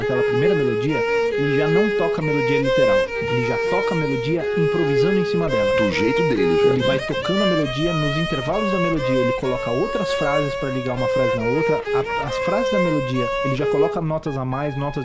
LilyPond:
\new Staff \with { instrumentName = "violin" } { \time 4/4 \tempo 4 = 137 gis'2 ais'4 gis'4~ | gis'4 ais'4 c''4 ais'4~ | ais'2 gis'2~ | gis'8 c''4 ais'4 gis'4 c''8 |
dis''16 c''16 d''4 dis''2 cis''8~ | cis''8 c''4 cis''2~ cis''8~ | cis''4 c''4 ais'4 gis'8 ais'8 | c''2 cis''4 gis'4 | }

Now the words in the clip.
aquela primeira melodia, ele já não toca a melodia literal. Ele já toca a melodia improvisando em cima dela. Do jeito dele já. Ele vai tocando a melodia, nos intervalos da melodia ele coloca outras frases pra ligar uma frase na outra. A- as frases da melodia ele já coloca notas a mais, notas